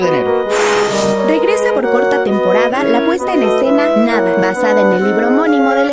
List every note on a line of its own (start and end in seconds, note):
0.00 0.21 B3
0.00 0.46 F#4
0.00 0.91 B4
0.00 1.82 D#5
0.25 0.44 A#3
0.44 0.90 G#3
0.44 0.91 G#4
0.90 1.35 G3
0.90 1.57 A#4
0.90 1.15 D#5
1.15 1.35 C#5
1.35 1.81 G#3
1.35 1.80 B4
1.57 1.80 G#4
1.80 2.26 A#3
1.80 2.71 F#4
1.80 2.25 C#5
1.80 2.26 F#5
2.25 2.72 B3
2.25 2.71 B4
2.25 2.71 D#5
2.71 3.17 C#4
2.71 3.16 E4
2.71 2.95 G#4
2.71 3.16 C#5
2.95 3.17 A#4
3.17 3.40 B3
3.17 3.63 F#4
3.17 4.08 B4
3.17 3.63 D#5
3.41 3.64 A3
3.63 4.08 G#3
3.63 4.54 E4
3.63 4.09 E5
4.08 4.53 A#3
4.08 4.54 C#5
4.08 5.44 F#5
4.53 4.99 B3
4.53 5.00 D4
4.53 5.00 B4
4.99 5.44 C4
4.99 5.45 D#4
4.99 5.89 G#4
5.44 5.89 C#4
5.44 5.89 F5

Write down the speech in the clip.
de enero. Regresa por corta temporada la puesta en escena Nada, basada en el libro homónimo de la